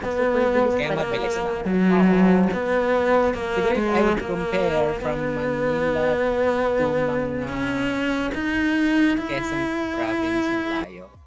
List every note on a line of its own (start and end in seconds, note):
0.03 0.82 B3
0.82 1.64 A#3
1.64 2.48 F#3
2.53 3.33 B3
3.33 3.75 A#3
3.75 4.17 G#3
4.20 5.00 A#3
5.00 7.48 B3
7.48 8.31 C#4
8.34 9.17 D#4
9.17 10.84 E4